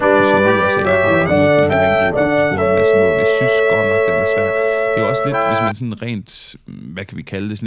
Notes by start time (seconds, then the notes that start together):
0.00 G3 D4 B4 D5
0.45 G4
0.83 F#3 C#5 E5
1.06 E3
1.25 D3 A4 D5 F#5
1.69 C#4 E5 G5
2.13 D4 D5 F#5
2.54 A3 C#5 E5
5.31 E4 G5